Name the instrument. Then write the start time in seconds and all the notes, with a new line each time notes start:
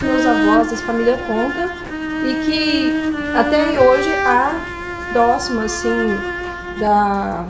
cello
0.01 D#4
0.61 F4
1.89 D#4
3.12 D4
3.78 G4
4.35 F4